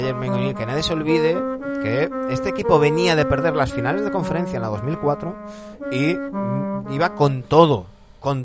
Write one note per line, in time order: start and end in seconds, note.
0.00 0.25 G#3
0.25 0.51 G3
0.53 1.05 G#3
1.05 1.31 A#3
1.31 1.57 C4
1.59 2.09 C#4
2.09 2.62 C4
2.62 3.14 A#3
3.15 3.67 C4
3.67 4.19 C#4
4.19 4.71 F#3
4.71 5.76 G#3
5.79 6.31 C#4
6.31 6.83 G3
6.83 7.36 G#3